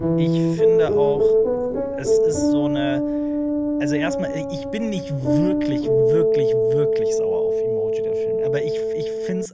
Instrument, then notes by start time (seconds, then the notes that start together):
tuba
0.00 E3
0.57 A3
0.87 G#3
1.18 A3
1.44 B3
1.74 C#4
2.04 A3
2.34 D4
4.05 C#4
5.24 D4
5.84 A3